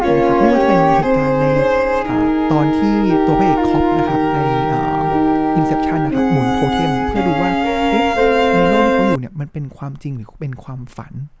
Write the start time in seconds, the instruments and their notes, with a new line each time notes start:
0.00 tuba A#3, viola C#4, flute F4, violin C#5
0.53 flute G4
1.01 tuba C4, viola D#4, flute G#4, violin C5
1.55 tuba C#4
2.05 tuba D#4, violin A#4
3.09 flute G4
3.56 flute F4
4.06 tuba D#3, flute G4
5.11 tuba D#4
6.10 tuba C4, flute G#4, violin F#5
7.14 tuba C#4, viola C#4, violin F5
7.63 flute A#4
8.14 tuba A3, viola C4, flute C5